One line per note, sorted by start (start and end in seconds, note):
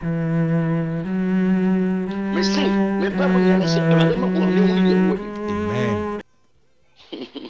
0.02 1.03 E3
1.03 2.07 F#3
2.07 3.10 G3
3.13 3.61 F#3
3.61 4.13 E3
4.14 5.15 F#3
5.15 6.19 G#3